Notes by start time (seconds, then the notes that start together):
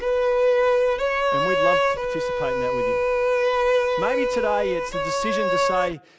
0.00 B4
0.98 C#5
1.96 B4
4.91 C#5